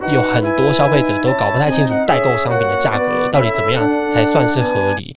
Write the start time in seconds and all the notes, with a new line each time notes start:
0.00 D#4 F#4 B4 F#5
0.41 E4 G#5
0.84 D#4
1.25 C#4 C#5 A5
1.65 C4 D#4 D#5 G#5
1.89 F#5
2.07 C#4 G#4 C#5 E5
2.49 A#3 F#4 F#5
2.90 B3 B4 D5
3.33 C#4 E4 A4 E5
3.75 D4 F#5
4.57 B3 B4 G#5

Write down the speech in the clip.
有很多消费者都搞不太清楚代购商品的价格到底怎么样才算是合理。